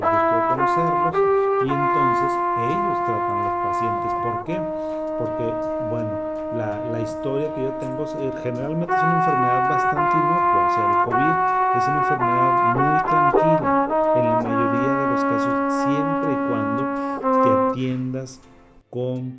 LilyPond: \new Staff \with { instrumentName = "trombone" } { \time 4/4 \tempo 4 = 108 e'4 f'4 g'4 f'4~ | f'1 | dis'1~ | dis'1 |
fis'2 f'2 | fis'2 f'4 fis'8 f'8 | dis'8 cis'8 dis'4 cis'2~ | cis'2. c'4 | }